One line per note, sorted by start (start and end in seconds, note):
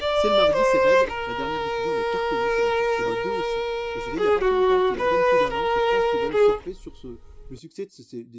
0.00 0.53 D5
0.53 1.06 C5
1.08 4.16 A#4
4.17 4.41 G#4
4.41 4.94 F#4
4.98 5.50 B4
5.50 6.30 A#4
6.32 6.59 G#4